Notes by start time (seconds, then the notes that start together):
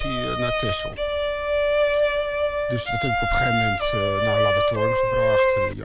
0.00 D#5
0.96 D5
2.85 F5
3.80 D5
4.75 C5